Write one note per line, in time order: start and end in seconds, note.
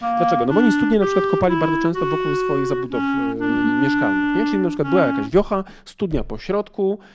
0.01 0.47 A#3
0.47 0.95 D4
0.98 1.46 G4
1.46 1.91 E4
1.91 2.87 F#4
2.88 3.36 C#4
3.37 4.79 D4
4.79 5.27 C#4